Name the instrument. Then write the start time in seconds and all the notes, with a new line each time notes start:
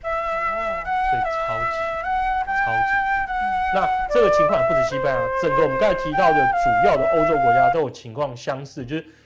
flute
0.03 E5
0.84 F#5
1.24 E5
2.03 F#5
2.46 G5
3.27 F#5
4.08 D5
4.48 E5
4.90 C5
6.12 G5
6.52 F5
6.94 E5
7.33 F5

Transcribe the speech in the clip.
哦，所以超级。超级低，嗯，那这个情况不止西班牙，整个我们刚才提到的主要的欧洲国家都有情况相似，就是